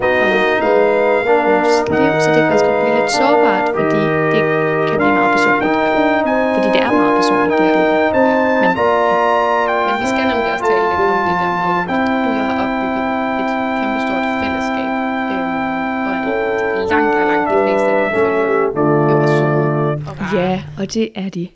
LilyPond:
<<
  \new Staff \with { instrumentName = "trumpet" } { \time 4/4 \tempo 4 = 96 dis''4 f''2 fis''4 | f''2 dis''2 | f''4 g''4 gis''2 | g''4 a''4 ais''4. g''8~ |
g''4 a''2 g''4~ | g''1~ | g''2. fis''4 | e''2 d''2 | }
  \new Staff \with { instrumentName = "horn" } { \time 4/4 fis'4 b'4 ais'2 | b'4 ais'2.~ | ais'2 c''4 ais'4~ | ais'4 c''4 d''2 |
c''1~ | c''1~ | c''2 a'2 | b'4 a'8 g'8 f'2 | }
  \new Staff \with { instrumentName = "trombone" } { \time 4/4 dis'2 d'4 dis'4~ | dis'4 d'4 g'2 | f'4 dis'2 f'4 | dis'2 f'2 |
e'4 f'2 e'4~ | e'1~ | e'2. d'4~ | d'4 cis'4 a2 | }
  \new Staff \with { instrumentName = "tuba" } { \time 4/4 b8 ais8 gis4 ais4 dis4 | gis4 ais4 dis2 | d'4 dis'8 d'8 c'4 d'4 | dis'4 c'4 ais2 |
c'8 ais8 a8 g8 f4 c'4~ | c'1~ | c'2 cis'4 d'4 | g4 a4 d2 | }
>>